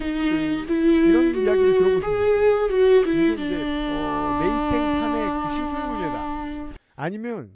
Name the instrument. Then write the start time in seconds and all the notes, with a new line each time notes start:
viola
0.00 D#4
0.67 E4
1.34 F#4
2.02 G#4
2.69 F#4
3.05 E4
3.36 D4